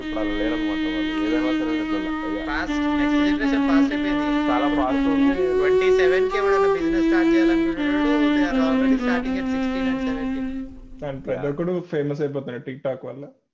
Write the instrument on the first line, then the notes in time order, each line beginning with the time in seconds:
viola
0.00 D#4
2.67 D4
3.40 C#4
3.90 D4
4.87 C#4
5.34 F#4
6.30 G4
6.79 E4
7.76 D4
8.49 C4
8.99 B3
9.23 C4